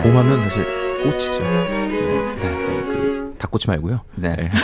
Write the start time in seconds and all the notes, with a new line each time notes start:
0.00 G#3 B3 G#4 E5
0.48 A#3 F#4 C#5
0.96 B3 D#5
1.22 B4
1.40 F3 G#4 C#5
1.66 G3 D#4 A#4
1.89 G#3 G#4 B4
2.10 C#4
2.25 B3
2.36 A#3 C#4 F#4 A#4
2.61 B3
2.84 C#4 G#4